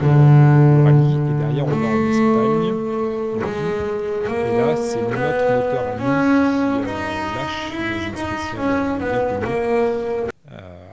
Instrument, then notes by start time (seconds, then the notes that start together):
double bass
0.00 D3
1.70 A3
3.44 G#3
4.27 A#3
5.14 B3
5.98 C#4
6.85 D#4
7.70 E4
8.15 D#4
8.57 C#4
9.00 B3
9.44 A#3